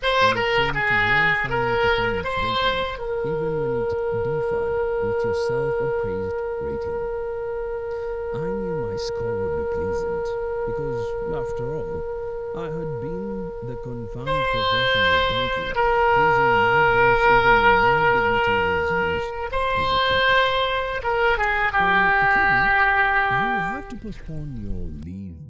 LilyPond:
\new Staff \with { instrumentName = "oboe" } { \time 4/4 \tempo 4 = 80 c''8 ais'8 gis'4 ais'4 c''4 | ais'1~ | ais'1~ | ais'1~ |
ais'2. c''4~ | c''4 ais'2.~ | ais'2 c''2 | ais'8 gis'8 g'2. | }